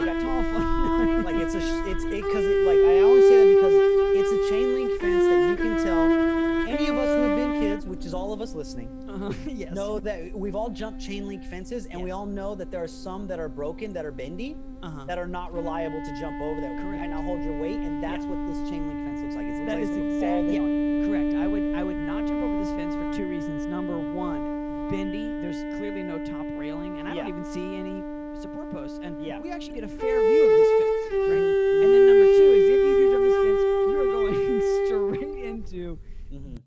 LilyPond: \new Staff \with { instrumentName = "viola" } { \time 4/4 \tempo 4 = 54 e'2 g'2~ | g'8 f'8 e'4 d'4 c'4~ | c'1~ | c'2 d'2~ |
d'1~ | d'1~ | d'2. a'4 | g'1 | }